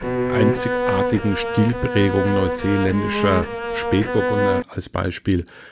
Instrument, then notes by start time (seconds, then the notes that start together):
cello
0.02 B2
0.56 B3
1.17 A#3
1.72 B3
2.58 A#3
2.90 G#3
3.43 A#3
4.05 B3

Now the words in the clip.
einzigartigen Stilprägung neuseeländischer Spätburgunder als Beispiel